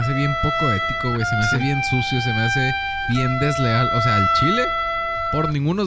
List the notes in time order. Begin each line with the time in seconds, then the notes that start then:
0.00 E5
1.19 F5
1.59 G5
3.15 E5